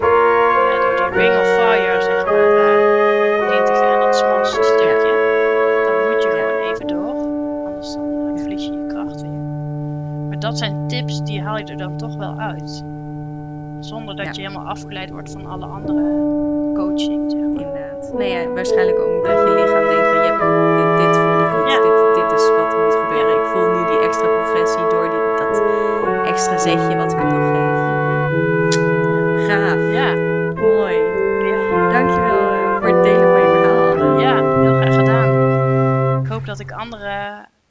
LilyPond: <<
  \new Staff \with { instrumentName = "trumpet" } { \time 4/4 \tempo 4 = 53 cis''4 fis''4 dis''2 | cis''2 fis''2~ | fis''1~ | fis''1~ |
fis''4 e''4 d''4 cis''4~ | cis''1 | b'2. c''4~ | c''4 d''4 e''2 | }
  \new Staff \with { instrumentName = "horn" } { \time 4/4 ais'8 c''8 cis''2 c''4 | cis''2 a'2~ | a'1~ | a'1 |
b'2 gis'4 a'4~ | a'1~ | a'4 gis'2 a'4~ | a'4 g'2. | }
  \new Staff \with { instrumentName = "trombone" } { \time 4/4 f'4 ais'4 gis'4 fis'4 | e'2 d'2~ | d'1~ | d'1~ |
d'4 e'2.~ | e'2. fis'4~ | fis'4 e'2. | f'4 b4 c'2 | }
  \new Staff \with { instrumentName = "tuba" } { \time 4/4 ais4 fis4 gis2 | a2 d'2 | d1~ | d2 d'4. cis'8 |
b8 a8 gis4 e4 a4~ | a2~ a8 gis8 fis8 e8 | d4 e2 a8 g8 | f8 g8 f8 e8 d8 c4. | }
>>